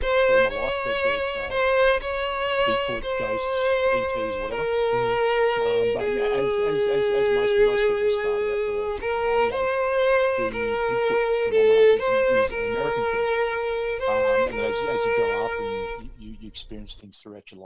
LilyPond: \new Staff \with { instrumentName = "violin" } { \time 4/4 \tempo 4 = 120 c''4 cis''2 c''4 | cis''2 c''2~ | c''4 ais'2. | gis'1~ |
gis'2 ais'4 c''4~ | c''4 ais'2 a'4 | c''4 ais'2. | c''4 ais'2. | }